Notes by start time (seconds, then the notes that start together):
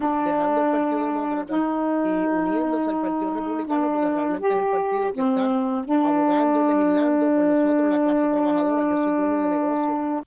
0.00 D4
1.48 D#4
3.66 D4
4.39 G4
5.13 C4
5.84 D4